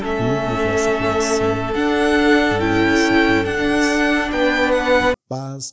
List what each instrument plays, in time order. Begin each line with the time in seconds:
0.00 cello A3, viola C#4, violin A4 E5
1.74 cello D4, viola D4, violin F#5
2.59 cello C#4, viola E4, violin G5
3.44 viola D4, cello D4, violin F#5
4.31 cello B3, violin B4 G5
4.71 violin F#5